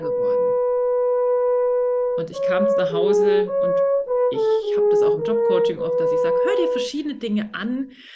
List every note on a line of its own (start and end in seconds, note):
0.00 2.31 B4
2.32 2.90 C#5
2.90 3.46 G#4
3.46 4.04 C#5
4.06 4.33 B4
4.33 4.62 A4
4.62 5.18 G#4
5.18 5.75 A#4
5.77 6.93 B4